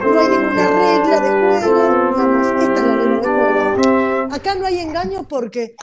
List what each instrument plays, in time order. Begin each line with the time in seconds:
0.00 tuba A3, trombone C4, horn E4, trumpet C5
0.25 tuba G3
0.53 tuba F#3, trombone D4, horn A4
1.05 tuba G3, horn G4, trumpet B4
1.61 tuba A3, trombone C4, horn F4, trumpet A4
1.88 tuba B3
2.14 tuba C4, horn E4, trumpet G4
3.19 tuba B3, trombone D4, horn G4, trumpet D5
3.76 trombone C4, tuba C4, trumpet E5